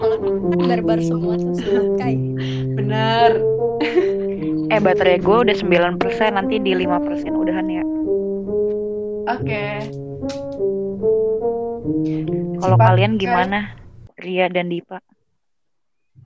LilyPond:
\new Staff \with { instrumentName = "tuba" } { \time 4/4 \tempo 4 = 147 a8 g8 f4 e4 f4 | g4 c2~ c8. a16~ | a8. ais4 g4 dis4 gis16~ | gis16 g8 f8 g8 f4 ais4 c'16~ |
c'8. d'4 dis'2 g16~ | g8. gis2~ gis16 cis4~ | cis4 cis'4 g4 a4 | ais4 dis4 f4 ais,4 | }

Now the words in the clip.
Kan barbar semua tuh sempat kai. Bener. Eh baterai gue udah 9%, nanti di 5% udahan ya. Oke. Kalau Cipat kalian gimana? Ria dan Dipa.